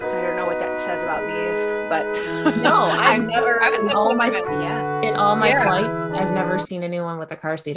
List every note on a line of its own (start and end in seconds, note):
0.00 1.10 B3
0.00 2.23 D#4
0.00 1.09 F#4
0.00 3.33 B4
1.11 2.22 G#3
1.11 3.34 G#4
2.22 3.33 E3
2.22 4.43 E4
3.33 4.44 A3
3.33 5.55 A4
3.33 3.90 C#5
3.90 4.46 D5
4.43 5.56 D3
4.43 5.54 F#4
4.43 6.65 B4
5.55 6.65 E3
5.55 6.10 E4
5.55 6.65 G#4
6.10 6.65 D4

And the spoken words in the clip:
I don't know what that says about me, if- but No, I've never I was in all my my- yeah. in all my Yeah. flights, I've never seen anyone with a car seat.